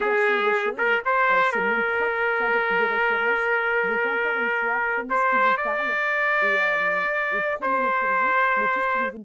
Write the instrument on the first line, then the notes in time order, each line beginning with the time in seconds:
trumpet
0.00 G#4
0.77 A#4
1.05 C5
1.52 A#4
5.09 C5
5.57 D5
7.61 C5